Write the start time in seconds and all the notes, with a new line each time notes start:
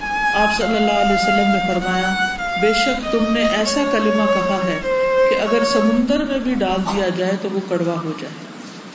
0.00 G#5
0.60 F5
1.80 F#5
2.38 F5
3.02 D#5
3.64 C#5
4.82 C5
5.44 C#5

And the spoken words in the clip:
آپ صلی اللہ علیہ وسلم نے فرمایا، بے شک تم نے ایسا کلمہ کہا ہے کہ اگر سمندر میں بھی ڈال دیا جائے تو وہ کڑوا ہو جائے۔